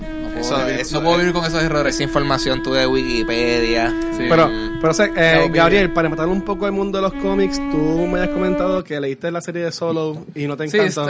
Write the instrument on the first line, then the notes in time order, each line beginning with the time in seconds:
viola
0.00 D#4
0.91 E4
7.10 C#4
7.96 D4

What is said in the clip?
No puedo, Eso- vivir, eso no puedo vivir con esos errores. Esa información tú de Wikipedia. Sí. Pero, Mm. pero o sea, eh, Gabriel, para matar un poco el mundo de los cómics, tú me has comentado que leíste la serie de Solo y no te Sí, encantó.